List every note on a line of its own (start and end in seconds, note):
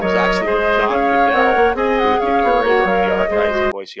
0.00 0.44 F#3
0.00 0.42 A#4
0.00 0.44 C#5
0.00 0.88 D#5
0.42 0.88 G#3
0.42 1.30 G#4
0.42 0.88 C5
0.88 1.32 C#4
0.88 1.76 C#5
0.88 1.30 F5
1.30 1.54 C4
1.30 1.74 A#4
1.30 1.74 F#5
1.55 1.74 A#3
1.74 2.18 C4
1.74 2.61 G#4
1.74 2.20 D#5
1.74 1.98 G#5
1.98 2.19 F#5
2.19 2.43 C#4
2.19 3.29 C#5
2.19 2.63 F5
2.43 2.62 B3
2.62 2.84 A#3
2.62 2.86 F#4
2.62 2.87 F#5
2.84 3.28 F#3
2.84 3.28 A#4
2.84 3.07 F5
3.07 3.72 D#5
3.28 3.72 G#3
3.28 3.50 G#4
3.28 3.72 C5
3.50 3.72 F#4